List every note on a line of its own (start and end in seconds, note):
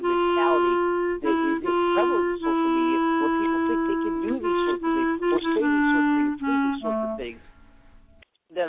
0.00 1.20 F4
1.21 1.61 E4
1.62 2.39 F4
2.39 4.39 E4
4.40 4.79 F4
4.79 5.19 E4
5.19 5.39 F4
5.40 5.58 E4
5.58 6.38 D4
6.38 6.78 C#4
6.79 7.19 A3